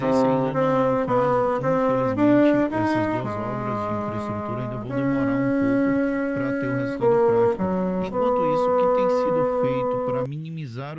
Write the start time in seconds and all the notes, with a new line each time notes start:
0.00 C3
0.53 C4
1.06 B3
1.61 C4
2.15 D4
2.70 D#4
3.23 G#3
4.88 C#4
7.00 A#3
7.57 F#3
8.11 B3